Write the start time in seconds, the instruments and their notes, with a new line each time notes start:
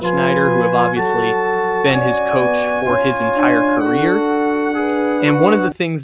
0.00 tuba F3, trombone F4, horn B4, trumpet G#5
0.95 tuba F#3, trombone F#4, horn A4, trumpet A5
1.92 tuba C#4, horn D5, trumpet G#5
2.38 tuba B3
2.85 tuba C#4, trombone F4, horn C#5
3.34 tuba D4
3.79 trombone F#4, horn A4, trumpet F#5
4.74 trombone G#4, horn B4
5.26 trombone F#4